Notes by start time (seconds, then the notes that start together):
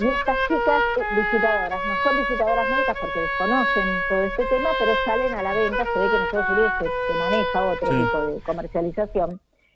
0.00 C#5
0.25 C5
0.49 A#4
0.99 G#4
1.69 C#5
2.46 C5
2.94 C#5
4.39 C5
5.37 C#5
5.71 B4
5.84 A#4
6.34 F#4
6.84 B4
7.81 A#4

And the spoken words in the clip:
y estas chicas eh, visitadoras, no son visitadoras médicas porque desconocen todo este tema, pero salen a la venta, se ve que en Estados Unidos se, se maneja otro Sí. tipo de comercialización.